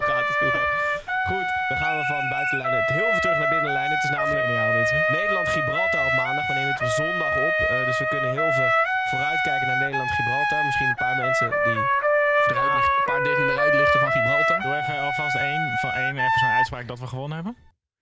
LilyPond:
\new Staff \with { instrumentName = "trumpet" } { \time 4/4 \tempo 4 = 115 d''2 fis''2~ | fis''4 e''2 fis''4 | dis''2. e''4 | fis''4 dis''2. |
e''4 fis''2 gis''4~ | gis''4 fis''8 e''8 d''8 cis''8 d''4 | cis''4 b'4 d''4 e''4 | fis''2. a''4 | }